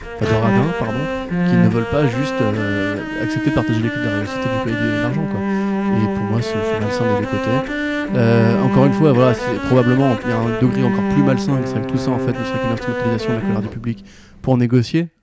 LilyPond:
\new Staff \with { instrumentName = "cello" } { \time 4/4 \tempo 4 = 141 ais8 a8 g8 ais8 c'4 f4 | ais4 c'4 d'4 dis'4~ | dis'4 d'4 c'4 d'4 | g2. a4 |
b4 c'4 d'4 g4~ | g4. a8 b8 cis'8 d'8 c'8 | b8 a8 g2 c4~ | c4 c'4 b4 a8 g8 | }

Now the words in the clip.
enfin de radins, pardon, qui ne veulent pas juste euh, accepter de partager les clés de la réussite et, du, et de l'argent, quoi. Et pour moi, c'est malsain des deux côtés. Euh, encore une fois, voilà, c'est probablement il y a un degré encore plus malsain qui serait que tout ça en fait ne serait qu'une instrumentalisation de la colère du public pour négocier.